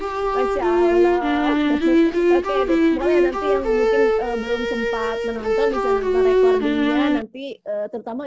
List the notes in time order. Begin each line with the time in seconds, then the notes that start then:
0.00 G4
0.61 F4
1.21 D4
1.81 E4
2.13 F4
2.44 G4
2.68 E4
3.01 F4
3.33 G4
3.64 A4
4.21 A#4
5.44 A4
5.73 G4
6.02 F#4
6.60 D4